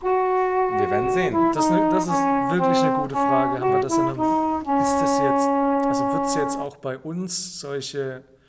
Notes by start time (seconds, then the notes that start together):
0.01 F#4
1.30 E4
1.53 D#4
2.05 C#4
2.56 C4
3.10 C#4
3.58 F#4
3.86 E4
4.14 D#4
4.62 C#4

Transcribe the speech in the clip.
wir werden sehen. Das, das ist wirklich eine gute Frage. Haben wir Ja. das in einem, ist das jetzt, also wird es jetzt auch bei uns solche,